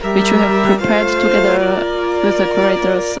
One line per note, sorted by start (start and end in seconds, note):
0.00 0.80 G3
0.00 0.78 G4
0.00 0.80 A#4
0.00 0.78 E5
0.78 1.59 A3
0.78 3.18 F4
0.78 1.59 C5
0.78 1.58 F5
1.59 3.18 A#3
1.59 3.18 A#4
1.59 3.18 D5